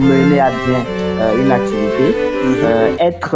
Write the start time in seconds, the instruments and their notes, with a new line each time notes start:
0.00 cello F3, viola A4, violin C5 F5
0.42 cello C4, viola G4, violin E5
0.83 cello F#3, viola A4, violin D5
1.27 cello G3, viola G4, violin B4
1.69 cello A3, violin A4 C5
1.91 viola F#4
2.03 viola E4
2.12 cello B3, viola D4, violin B4
2.33 cello C4, violin G4
2.55 cello D4, violin A4
2.76 cello D3, viola C4, violin F#4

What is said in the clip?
mener à bien euh, une activité, Mhm. euh, être